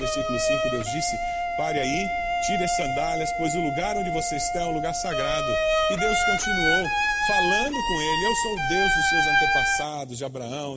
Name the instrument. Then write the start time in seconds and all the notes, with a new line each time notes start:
violin
0.00 D#5
0.85 F5
5.11 D#5
5.97 F5
6.42 F#5
6.84 G#5
7.71 A#5
8.56 G5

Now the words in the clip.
Versículo 5, Deus disse: pare aí, tire as sandálias, pois o lugar onde você está é um lugar sagrado. E Deus continuou falando com ele: Eu sou o Deus dos seus antepassados, de Abraão,